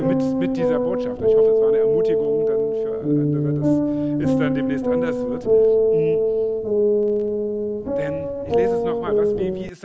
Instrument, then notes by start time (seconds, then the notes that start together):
tuba
0.00 C4
0.57 B3
1.20 A3
3.02 D3
3.61 D4
4.23 C4
4.82 B3
5.44 A3
6.64 G#3
7.86 C#4
8.49 A#3
9.06 G#3
9.37 F#3